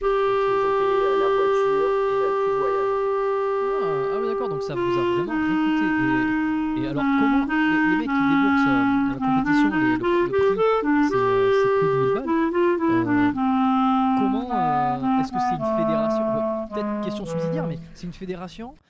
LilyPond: \new Staff \with { instrumentName = "clarinet" } { \time 4/4 \tempo 4 = 108 g'1~ | g'1~ | g'8 f'4 dis'2~ dis'8~ | dis'8 cis'4 dis'4 cis'4.~ |
cis'8 c'8 d'8 dis'8 f'8 g'8 a'8 d'8 | g'2 e'8 f'8 e'8 d'8 | c'2 b4 c'8 b8 | a2 gis4 e4 | }